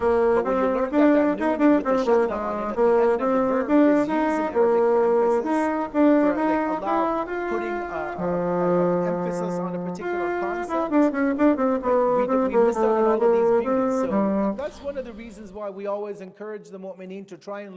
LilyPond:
\new Staff \with { instrumentName = "bassoon" } { \time 4/4 \tempo 4 = 132 ais4 c'4 d'4 dis'8 d'8 | c'8 ais8 gis4 ais4 c'4 | d'4 dis'4 ais2 | dis'4 d'4 dis'4 e'4 |
f'2 f2~ | f2 f'4. e'8 | d'8 cis'8 d'8 c'8 b4 c'8 ais8 | a4 ais4 c'4 g4 | }